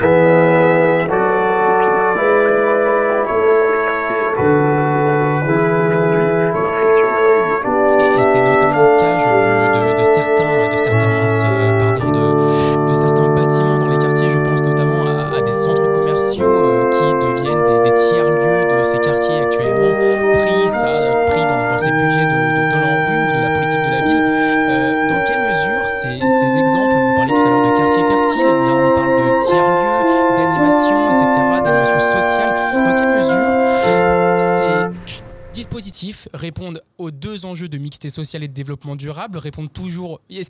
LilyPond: <<
  \new Staff \with { instrumentName = "trumpet" } { \time 4/4 \tempo 4 = 55 e''4 d''2 cis''4 | b'2 cis''4 d''8 e''8 | f''4 e''2 d''4~ | d''2. c''4 |
d''2 dis''4 f''4 | g''1 | a''4 ais''2 a''4~ | a''4 g''4. f''4. | }
  \new Staff \with { instrumentName = "horn" } { \time 4/4 gis'4 a'4 b'4 a'4~ | a'4 gis'4 a'4 g'4 | a'2~ a'8 g'8 fis'4~ | fis'2 g'4 f'4~ |
f'2 g'4 ais'4~ | ais'1 | c''4 ais'4 c''2 | d''2 c''2 | }
  \new Staff \with { instrumentName = "trombone" } { \time 4/4 b4 fis'4 e'2 | fis'4 e'2 d'4~ | d'2 cis'4 a4~ | a2 ais4 c'4 |
ais2~ ais8 dis'4 d'8 | dis'1~ | dis'4 f'4 c'4 f'4~ | f'2 e'4 a'4 | }
  \new Staff \with { instrumentName = "tuba" } { \time 4/4 e4 fis4 gis4 a4 | d4 e4 a4 b4 | a8 g8 a4 a,4 d4~ | d2 g4 a4 |
ais2 g4 ais4 | dis2 dis'4 cis'4 | c'4 d'4 e'4 f'8 e'8 | d'8 c'8 ais4 c'4 f4 | }
>>